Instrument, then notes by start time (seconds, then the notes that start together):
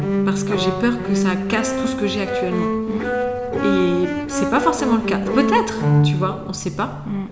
double bass
0.00 G3
0.54 F#3
1.02 G3
1.53 C4
2.25 B3
2.50 A3
3.03 B3
3.56 C#4
4.03 D4
4.28 C#4
4.55 B3
4.78 A3
5.01 G3
5.30 A3
5.80 D3